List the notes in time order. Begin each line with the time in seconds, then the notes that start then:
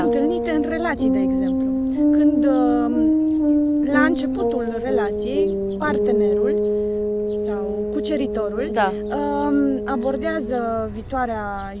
0.00 A#3
0.99 C4
1.95 D4
2.91 D#4
3.39 D4
3.91 C4
4.38 A#3
4.86 G#3
5.33 G3
5.85 G#3